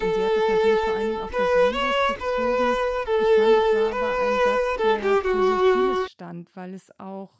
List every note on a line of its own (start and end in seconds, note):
0.00 1.30 A4
1.32 1.73 B4
1.73 2.16 C#5
2.19 3.05 B4
3.05 3.91 A4
3.91 4.77 B4
4.77 4.99 A4
5.02 5.24 G4
5.24 6.08 F#4